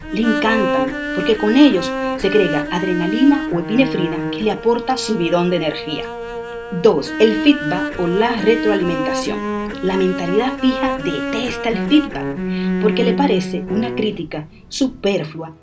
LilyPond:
\new Staff \with { instrumentName = "cello" } { \time 4/4 \tempo 4 = 136 dis'8 d'8 c'4 d'4 dis'4 | c'4 d'4 dis'2 | dis2 ais2~ | ais1 |
dis'4 d'4 ais4 dis'4 | c'4 gis4 cis'2 | c'4 cis'4 ais8 fis8 cis'8 cis8 | fis2. b,4 | }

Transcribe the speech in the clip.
le encantan, porque con ellos segrega adrenalina o epinefrina que le aporta subidón de energía. 2. El feedback o la retroalimentación. La mentalidad fija detesta el feedback porque le parece una crítica superflua